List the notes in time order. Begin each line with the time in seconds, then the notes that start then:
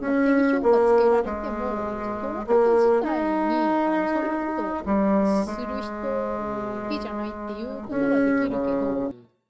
0.00 C#4
0.63 A#3
1.25 G#3
2.47 A#3
3.02 D#4
4.85 G3
5.45 G#3
7.89 C#4
8.49 C#3